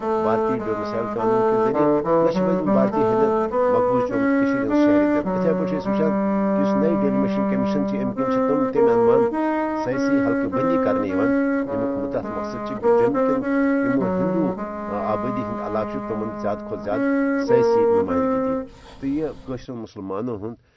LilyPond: \new Staff \with { instrumentName = "bassoon" } { \time 4/4 \tempo 4 = 103 a4 gis4 a4 d8 e8 | fis8 g8 a4 b4 cis'4 | d'4 fis4 g2~ | g2 c'4 ais4 |
dis'4 cis'4 c'4 cis'4 | cis4 gis4 ais8 c'8 cis'4 | fis4 gis2.~ | gis4 cis'4 ais4 c'4 | }